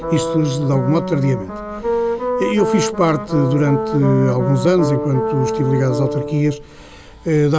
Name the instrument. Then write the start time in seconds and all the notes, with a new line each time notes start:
bassoon
0.00 E3
0.71 F#3
1.47 G#3
1.81 A#3
2.17 B3
2.55 A3
2.91 G#3
3.27 E3
3.64 A3
3.99 G3
4.37 F#3
4.75 D3
5.11 A3
5.84 D3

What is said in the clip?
isto surge de algum modo tardiamente. Eu fiz parte durante alguns anos, enquanto estive ligado às autarquias, eh, da